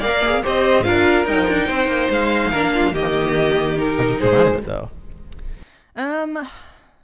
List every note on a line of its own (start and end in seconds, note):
0.00 0.43 A#3
0.00 0.24 A#4
0.00 0.42 D5
0.00 0.42 F5
0.24 0.43 G#4
0.43 0.86 C4
0.43 0.84 G4
0.43 0.85 C5
0.43 0.83 D#5
0.83 1.25 D4
0.83 1.25 F4
0.83 1.66 A#4
0.83 1.24 F5
1.25 1.46 D#4
1.25 2.53 D#4
1.25 2.10 G5
1.48 1.68 D4
1.66 1.87 C4
1.66 2.49 C5
1.87 2.08 A#3
2.10 2.51 G#3
2.10 2.94 F5
2.50 2.92 A#3
2.50 2.94 D4
2.50 2.71 A#4
2.74 2.93 F4
2.92 4.17 D#3
2.92 3.76 A#3
2.92 4.18 G4
2.92 3.77 D#5
3.76 4.60 D#4
3.76 4.19 A#4
4.19 4.63 G#3
4.19 4.60 G#4
4.19 4.61 C5